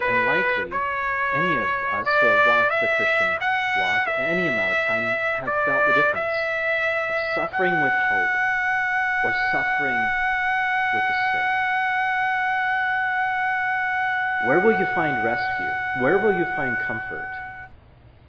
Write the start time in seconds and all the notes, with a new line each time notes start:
0.00 B4
0.71 C#5
2.05 D5
2.70 E5
3.40 F#5
4.06 E5
5.45 D5
6.14 E5
7.51 F#5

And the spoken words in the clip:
And likely, any of us who have walked the Christian walk any amount of time have felt the difference of suffering with hope or suffering with despair. Where will you find rescue? Where will you find comfort